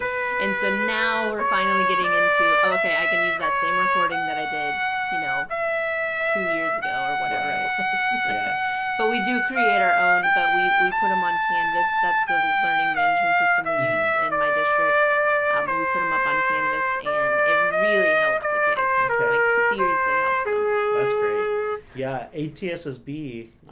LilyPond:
\new Staff \with { instrumentName = "trumpet" } { \time 4/4 \tempo 4 = 88 b'2 cis''4 d''4 | e''4 cis''4 fis''2 | e''2 fis''2~ | fis''2 f''4 g''4 |
a''2 g''4 f''4 | e''4 d''2 c''4~ | c''4 d''4 dis''4 d''8 c''8 | ais'4 c''4 gis'2 | }